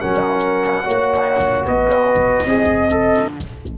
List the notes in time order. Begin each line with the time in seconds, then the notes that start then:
0.00 F#3 C#4 A#4 F#5
0.83 A#3 F#4 C#5
1.65 B3 B4 D#5
2.45 C4 G#4 D#5
2.90 A4